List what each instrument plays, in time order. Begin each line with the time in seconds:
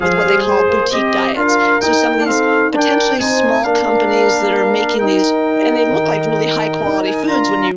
0.00 tuba F3, trombone G#4, horn C5, trumpet F5
0.24 tuba G3
0.45 tuba G#3, trumpet C5
0.68 tuba A#3
0.91 tuba C4, trombone G4, trumpet D#5
1.35 tuba D4, trombone F4, horn A#4, trumpet F5
1.81 tuba D#4, trombone D#4, trumpet G5
2.20 trombone D4
2.26 trombone C4, horn A4, trumpet F5
2.71 tuba D4, trombone D4, horn A#4, trumpet G5
3.19 tuba C4, trombone D#4, horn C5, trumpet G#5
3.63 tuba A#3, trombone D4, horn A#4, trumpet F5
4.98 trombone D#4, tuba D#4, trumpet G5
5.89 tuba D#3
6.83 tuba D#4
7.04 trumpet G#5
7.26 tuba D4, trombone F4, trumpet A#5